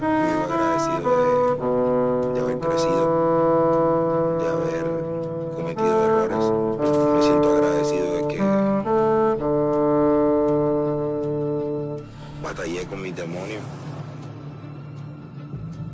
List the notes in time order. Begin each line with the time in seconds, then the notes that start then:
0.00 D#4
0.48 E4
1.02 B3
1.58 B2
2.59 E3
5.75 A3
6.28 A2
6.77 D3
8.37 G3
8.83 A3
9.39 D3